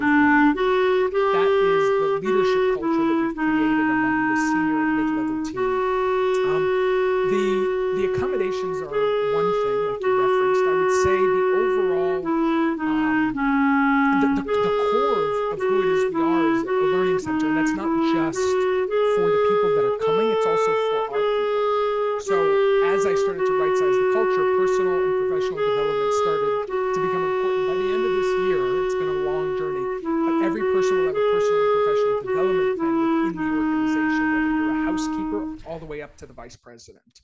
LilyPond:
\new Staff \with { instrumentName = "clarinet" } { \time 4/4 \tempo 4 = 54 d'8 fis'8 g'4 fis'8 e'8 dis'4~ | dis'4 fis'2. | gis'4 fis'2 e'8 dis'8 | cis'4 gis'4 fis'8 e'8 fis'8 dis'8 |
e'8 fis'8 gis'4 a'4 gis'4 | g'4 fis'2 gis'4 | fis'2. e'8 fis'8 | gis'4 fis'8 e'8 dis'2 | }